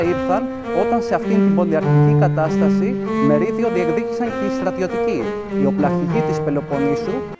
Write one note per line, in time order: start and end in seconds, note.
0.03 0.63 C4
0.63 1.22 A#3
1.22 1.83 G3
1.83 2.45 D3
2.46 3.06 G3
3.06 3.65 A3
3.65 4.27 A#3
4.28 4.88 C4
4.88 5.19 A#3
5.22 5.49 G#3
5.49 5.80 G3
5.81 6.11 F3
6.11 6.72 D#3
6.73 7.04 A#3
7.04 7.34 G#3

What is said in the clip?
ήρθαν όταν σε αυτήν την πολυαρχική κατάσταση μερίδιο διεκδίκησαν και οι στρατιωτικοί, οι οπλαρχηγοί της Πελοποννήσου,